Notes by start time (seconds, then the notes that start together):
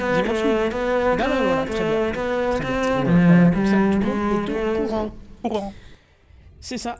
0.00 B3
0.27 A3
0.71 B3
1.20 C4
1.67 A3
2.14 B3
2.62 C4
3.06 F3
3.54 G3
4.04 G#3
4.48 A3